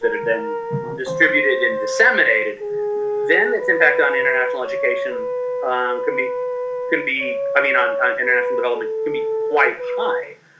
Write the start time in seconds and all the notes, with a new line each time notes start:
0.01 A#4
1.04 C5
2.57 G#4
3.58 B4
4.62 C#5
5.10 B4
7.18 C#5
8.20 B4
8.73 A4
9.76 B4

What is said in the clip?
that are then distributed and disseminated, then its impact on international education um, can be can be I mean on, on, international development can be quite high.